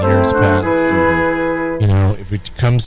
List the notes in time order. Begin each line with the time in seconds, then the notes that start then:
0.00 A3 C4 E4 C5
0.33 D4 F#4
0.61 E3 E4 G#4 B4